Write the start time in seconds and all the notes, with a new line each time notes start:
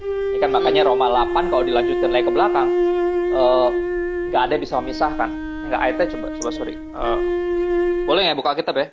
0.00 G4
1.13 F4
4.71 D#4
7.01 F4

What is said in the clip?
Ya kan makanya Roma 8 kalau dilanjutin lagi ke belakang eh, nggak ada yang bisa memisahkan. Ya, nggak ayatnya coba coba sorry. Eh, boleh ya buka kitab ya?